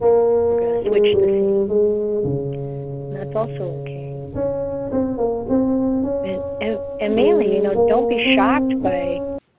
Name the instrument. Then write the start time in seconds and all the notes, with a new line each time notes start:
tuba
0.01 A#3
0.84 G#3
1.12 G3
1.68 G#3
2.24 C#3
4.35 C#4
4.91 C4
5.17 A#3
5.49 C4
6.02 C#4
7.15 G#3
7.74 A#3
8.24 C4
8.83 C#4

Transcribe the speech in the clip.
We're going to switch the scene. That's also okay. And, and and mainly you know don't be shocked by